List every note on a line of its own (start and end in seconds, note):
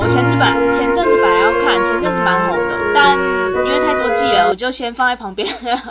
0.00 0.49 A#2
0.00 0.98 C#4
0.00 1.00 F4
0.00 1.02 A#4
0.52 1.03 A#3
0.98 1.52 A3
0.98 2.99 F4
0.98 1.74 C5
0.98 1.50 C5
1.50 2.01 A#3
1.50 2.00 C#5
1.74 1.99 A#4
2.01 2.51 F3
2.01 2.51 A4
2.01 2.54 C5
2.51 2.78 A#3
2.51 3.52 A#4
2.51 3.54 C#5
2.78 3.01 G#3
3.01 3.51 F#3
3.01 4.02 F#4
3.53 4.00 B3
3.53 4.52 B4
3.53 4.04 D#5
4.00 4.25 A#3
4.00 4.52 G#4
4.06 4.52 F5
4.31 4.52 G#3